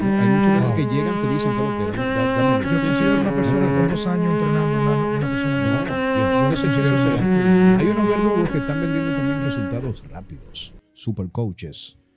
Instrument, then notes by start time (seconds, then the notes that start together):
cello
0.00 G3
0.62 G#3
1.97 C4
2.63 C#4
3.24 C#3
3.91 G#3
5.21 C#4
5.88 C4
6.54 C#4
7.20 F#3
7.79 G#3
8.49 C#4